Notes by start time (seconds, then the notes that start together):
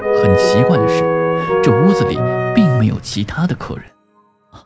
0.00 G#3 B3 G#4 D#5
0.39 F#3
0.73 E3 C#5
1.44 F#3 A#3 F#4
2.14 B2 F#3 D#5